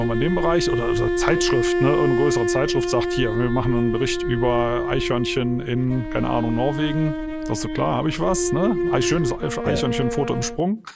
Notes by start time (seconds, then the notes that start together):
0.00 F4
5.88 D#4
8.21 F4
9.39 A#3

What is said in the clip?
in dem Bereich oder, oder Zeitschrift, ne, irgendeine größere Zeitschrift sagt hier, wir machen einen Bericht über Eichhörnchen in, keine Ahnung, Norwegen. Das ist so klar, habe ich was, ne? Schönes Eichhörnchen-Foto im Sprung.